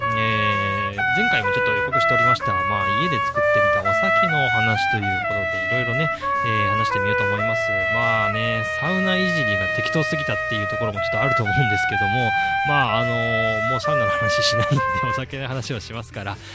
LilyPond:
\new Staff \with { instrumentName = "trumpet" } { \time 4/4 \tempo 4 = 126 cis''2 fis''4 b'4 | e''4 cis''2 d''4 | e''4 fis''4 g''8 fis''8 e''4~ | e''4 cis''4. b'4 e''8~ |
e''4. dis''2~ dis''8~ | dis''2. e''4 | fis''4 g''2 e''4~ | e''4 d''2 c''4 | }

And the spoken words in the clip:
えー、前回もちょっと予告しておりました、まあ家で作ってみたお酒のお話ということでいろいろね、えー、話してみようと思います。まあね、サウナいじりが適当すぎたっていうところもちょっとあると思うんですけども、まああのー、もうサウナの話しないんでお酒の話をしますから、